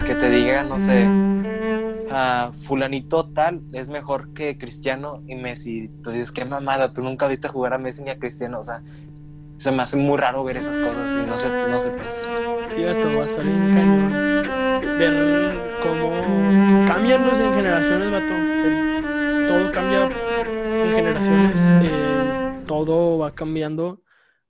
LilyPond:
\new Staff \with { instrumentName = "cello" } { \time 4/4 \tempo 4 = 85 d'4 g4 a4 d4~ | d1~ | d1~ | d2. d'8 cis'8 |
b4 ais4 a4 g4 | d'8 c'8 d'4 ais4 g4 | c'4 d'8 dis'4. d'4 | c'8 ais8 a4 g8 f8 c'4 | }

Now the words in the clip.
que te diga, no sé, uh, fulanito tal es mejor que Cristiano y Messi. Entonces, qué mamada, tú nunca viste jugar a Messi ni a Cristiano. O sea, se me hace muy raro ver esas cosas y no sé, no sé tú. Sí, vato, va a estar bien cañón. Ver cómo cambian pues, en generaciones, vato. El, todo cambia en generaciones, eh, todo va cambiando